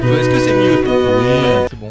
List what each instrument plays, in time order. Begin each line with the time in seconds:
0.00 tuba B2, cello D#4, viola F#4, violin B4
0.85 cello B3, tuba B3, violin D#5